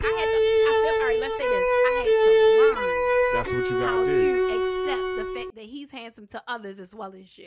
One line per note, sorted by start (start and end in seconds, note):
0.02 1.39 A4
1.40 2.04 B4
2.04 2.73 A4
2.75 3.44 B4
3.46 5.50 F#4